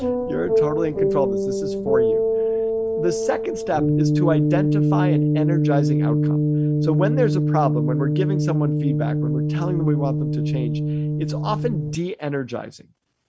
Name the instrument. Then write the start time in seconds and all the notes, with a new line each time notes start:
tuba
0.00 B3
0.47 A3
0.95 G3
1.85 A3
3.76 D3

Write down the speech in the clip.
you're totally in control of this. This is for you. The second step is to identify an energizing outcome. So when there's a problem, when we're giving someone feedback, when we're telling them we want them to change, it's often de-energizing